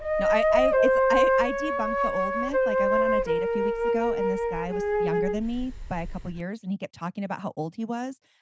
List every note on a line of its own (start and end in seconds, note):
0.00 0.72 D#5
0.72 1.42 C5
1.42 2.51 C#5
2.52 3.24 C5
3.25 4.68 A#4
4.68 5.40 G#4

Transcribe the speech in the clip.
No, I I it's I I debunked the old myth. Like I went on a date a few weeks ago and this guy was younger than me by a couple years and he kept talking about how old he was.